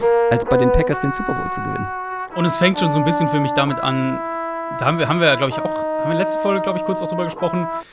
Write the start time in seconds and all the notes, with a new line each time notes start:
0.00 A#3
0.47 B3
0.91 F#4
2.30 E4
2.74 D4
3.68 E4
5.50 D#4
7.39 E4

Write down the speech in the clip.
als bei den Packers den Super Bowl zu gewinnen? Und es fängt schon so ein bisschen für mich damit an, da haben wir, haben wir, glaube ich, auch, haben wir letzte Folge, glaube ich, kurz auch drüber gesprochen,